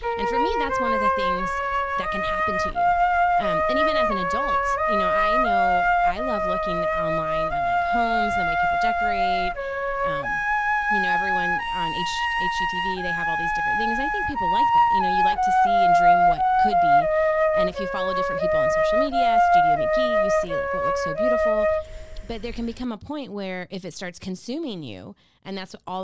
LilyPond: \new Staff \with { instrumentName = "flute" } { \time 4/4 \tempo 4 = 88 ais'4 c''4 cis''4 dis''4 | f''4 dis''4 cis''4 dis''4 | f''4 dis''2 f''4~ | f''2 cis''4 gis''4~ |
gis''4 ais''2 gis''4~ | gis''4 ais''4 gis''8 fis''8 f''4 | fis''8 f''8 dis''4 cis''4 dis''4 | f''4 dis''4 cis''4 dis''4 | }